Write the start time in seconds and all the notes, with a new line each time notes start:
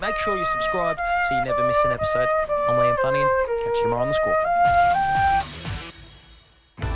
0.01 D#5
0.96 F5
1.47 D5
1.97 D#5
2.47 D5
2.96 C5
3.46 A#4
3.96 D#5
4.44 F5
4.93 G5